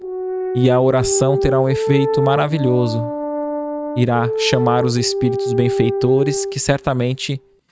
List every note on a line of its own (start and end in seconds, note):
0.00 0.82 F#4
0.84 1.66 G4
1.66 2.44 A4
2.44 4.09 D4
4.11 4.94 A4
4.95 6.59 G4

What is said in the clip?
E a oração terá um efeito maravilhoso. Irá chamar os espíritos benfeitores que certamente